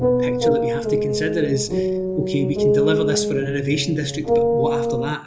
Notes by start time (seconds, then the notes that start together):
0.00 B3
0.41 A#3
0.83 G#3
1.70 F#3
2.54 G#3
3.39 C#3
4.26 A#3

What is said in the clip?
picture that we have to consider is okay, we can deliver this for an innovation district, but what after that?